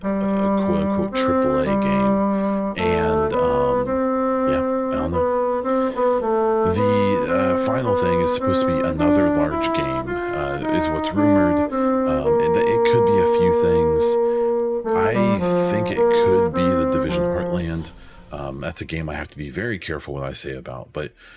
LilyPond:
\new Staff \with { instrumentName = "bassoon" } { \time 4/4 \tempo 4 = 109 g2 c'4 g4~ | g4 a4 b4 c'4~ | c'4~ c'16 b4 c'8 b8 a8.~ | a16 b4 c'4 b4 c'8.~ |
c'16 d'4 e'4 f'4 dis'8.~ | dis'16 d'4 c'4 ais4.~ ais16~ | ais2. a8 g8 | f4 ais4 c'4 f4 | }